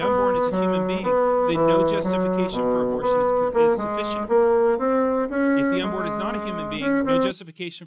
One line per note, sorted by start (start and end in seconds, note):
0.00 0.50 B3
0.50 1.01 F#3
1.02 1.52 B3
1.52 2.03 E3
2.03 2.51 F#3
2.51 3.00 B2
3.00 3.51 B3
3.53 3.77 A#3
3.77 4.27 G#3
4.28 4.78 A#3
4.78 5.28 C4
5.29 5.80 C#4
5.82 6.79 G#3
6.79 7.04 C#4
7.05 7.30 C4